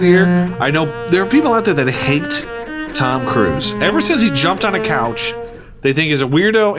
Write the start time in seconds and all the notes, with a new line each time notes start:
0.00 F3
0.48 A#3
1.94 C4
2.18 D4
2.43 A#3
2.66 D#4
2.92 D4
3.14 C4
3.62 G#3
4.10 C#4
4.57 A3
5.06 A#3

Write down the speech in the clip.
the year. I know there are people out there that hate Tom Cruise. Ever since he jumped on a couch, they think he's a weirdo